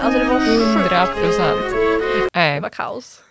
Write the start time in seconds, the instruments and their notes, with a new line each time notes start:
0.00 tuba C4, cello D#4, viola D#5, oboe G#5
0.30 oboe F#5
0.57 tuba C#4, cello G#4, viola C#5, oboe E5
1.13 tuba G#3, viola C5, oboe D#5
1.60 cello F#4
1.70 tuba A3, cello E4, oboe C#5, viola C#5
1.99 cello F#4, viola C5, oboe D#5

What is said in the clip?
Alltså det var sjukt. 100 procent. Det Eh, var kaos.